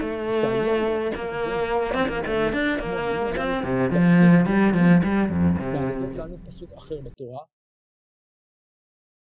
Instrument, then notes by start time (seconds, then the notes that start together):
cello
0.00 A3
1.15 A#3
1.94 C4
2.08 A#3
2.26 A3
2.52 D4
2.79 A#3
3.36 C4
3.63 C3
3.90 F3
4.46 G3
4.73 F3
5.03 G3
5.29 F2
5.58 C3